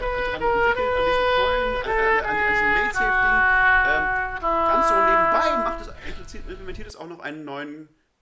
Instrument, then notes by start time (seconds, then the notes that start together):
oboe
0.00 B4
0.40 A#4
0.75 B4
1.85 A4
2.24 G#4
2.93 F#4
4.41 E4